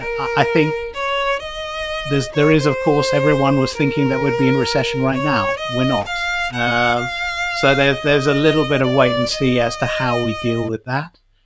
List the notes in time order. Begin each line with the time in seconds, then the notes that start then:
0.00 A#4
0.93 C#5
1.39 D#5
2.33 C#5
2.58 C5
3.73 A#4
5.14 C#5
5.57 D#5
6.05 F5
6.52 F#5
6.96 F5
7.89 D#5
8.83 D5
9.30 D#5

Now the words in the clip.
I, I think there's there is of course everyone was thinking that we'd be in recession right now. We're not. Um, so there's there's a little bit of wait and see as to how we deal with that.